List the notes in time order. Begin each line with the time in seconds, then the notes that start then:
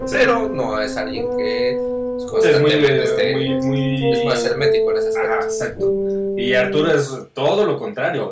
0.00 C4
1.16 B3
2.30 A3
3.46 C4
4.01 A#3
4.58 A3
5.78 G3